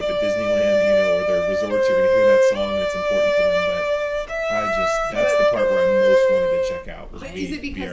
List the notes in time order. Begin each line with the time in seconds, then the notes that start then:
0.00 D5
1.69 C5
2.55 D5
4.29 E5
5.14 D5
5.56 C5